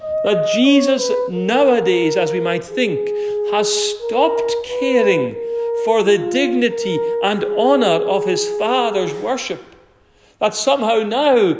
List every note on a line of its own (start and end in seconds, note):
0.00 0.63 D#5
0.63 0.97 C#5
0.97 1.30 B4
1.32 2.66 A#4
2.68 3.99 G#4
3.99 4.64 A#4
4.64 5.31 B4
5.32 5.99 A#4
6.00 6.65 F4
6.65 7.31 A#4
7.31 9.31 G#4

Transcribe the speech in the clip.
that Jesus nowadays, as we might think, has stopped caring for the dignity and honour of his Father's worship. That somehow now,